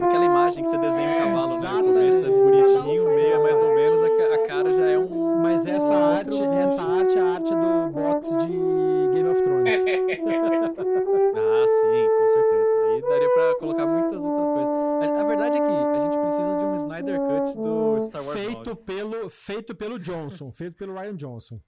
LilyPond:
\new Staff \with { instrumentName = "horn" } { \time 4/4 \tempo 4 = 106 f'4 e'2 fis'4 | g'4 a'2. | fis'4 e'4 d'4 cis'4 | fis'4 e'4 d'8 e'8 fis'4~ |
fis'2 e'4 fis'8 g'8 | a'2. b'4 | e'4 d'2.~ | d'2 cis'4 a4 | }